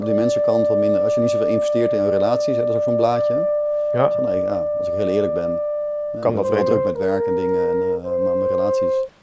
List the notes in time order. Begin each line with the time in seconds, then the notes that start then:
0.00 D5
6.41 C5
6.94 A#4
8.03 C5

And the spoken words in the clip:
op die mensenkant wat minder, als je niet zoveel investeert in relaties, hè, dat is ook zo'n blaadje. Ja. Zo, nee, ja, als ik heel eerlijk ben, Kan ja, ik dat beter? druk met werk en dingen, en, eh, maar mijn relaties,